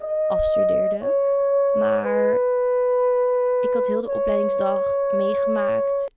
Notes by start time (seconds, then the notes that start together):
0.00 D#5
1.01 C#5
2.02 B4
4.05 C#5